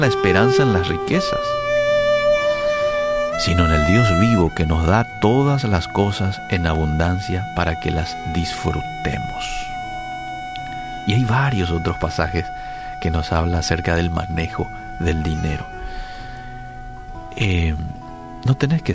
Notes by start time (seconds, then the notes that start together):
0.01 G4
1.11 D5
3.32 E5
4.47 F#5